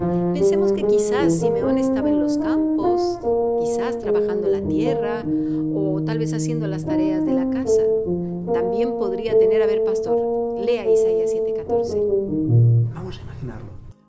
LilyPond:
\new Staff \with { instrumentName = "tuba" } { \time 4/4 \tempo 4 = 149 f4 g4 gis4 e8 ais8 | c'4 d'4 dis'4 f'4 | ais2 gis4 g8 dis8 | ais4 dis2.~ |
dis4 dis'4 c'4 a4 | f4 ais2 a4~ | a4 ais2 a4~ | a4 ais8 gis8 g8 dis8 ais,4 | }